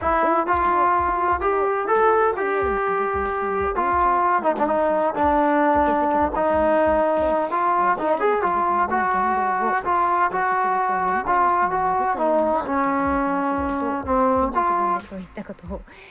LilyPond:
\new Staff \with { instrumentName = "trombone" } { \time 4/4 \tempo 4 = 128 e'4 f'2 g'4 | a'4 g'2. | f'4. dis'16 d'16 dis'4 d'4~ | d'4. dis'2~ dis'8 |
f'4 dis'8 gis'8 f'4 fis'4~ | fis'4 f'4 fis'2 | f'4 fis'4 dis'4 cis'4~ | cis'2 c'4 f'4 | }